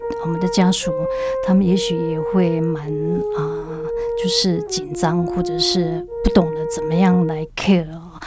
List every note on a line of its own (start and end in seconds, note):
0.00 0.81 A#4
0.81 1.62 C5
1.64 2.83 A#4
2.83 3.64 G#4
3.66 4.47 A#4
4.48 4.66 G#4
4.66 4.86 F#4
4.86 6.08 F4
6.08 7.49 A#4